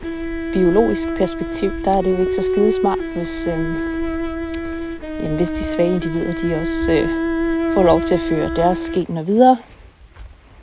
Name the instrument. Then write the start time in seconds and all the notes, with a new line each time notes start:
viola
0.02 E4
2.00 F#4
2.99 E4
5.01 D#4
6.00 E4